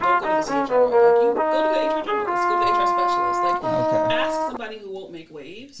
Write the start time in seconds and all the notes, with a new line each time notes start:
0.00 F4
0.23 D#4
0.48 C#4
0.68 B3
0.90 A#3
1.37 D#4
2.07 G#4
2.26 F4
3.62 D#4